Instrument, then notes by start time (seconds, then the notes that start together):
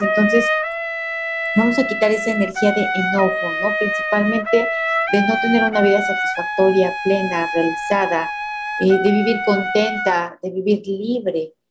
trumpet
0.00 D#5
0.63 E5
2.54 F#5
3.18 D#5
4.45 E5
5.07 G5
5.72 F#5
6.34 G#5
8.89 F#5